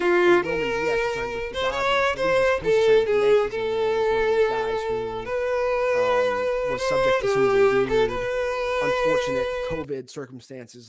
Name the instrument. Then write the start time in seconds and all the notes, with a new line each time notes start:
violin
0.00 F4
0.43 A#4
1.53 C5
1.72 C#5
2.16 C5
2.63 A4
3.06 G#4
3.50 A4
5.25 B4
6.78 C5
7.21 G4
7.88 A4
8.08 B4